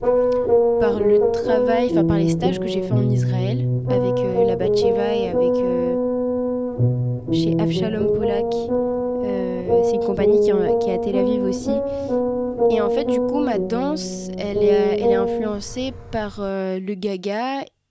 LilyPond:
\new Staff \with { instrumentName = "tuba" } { \time 4/4 \tempo 4 = 124 b4 ais4 gis8 ais8 b4 | e4 fis4 b,2 | b4 ais8 gis8 ais4 b4~ | b2 b,4 e4 |
fis8 gis8 ais4 b2 | ais4 gis4 ais4 b4 | cis'4 b4 ais4 b4 | fis2 gis4 ais4 | }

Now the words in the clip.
par le travail, enfin par les stages que j'ai fait en Israël avec la Batcheva et avec chez Avshalom Polak. C'est une compagnie qui, qui est à Tel Aviv aussi. Et en fait, du coup, ma danse, elle est, elle est influencée par le gaga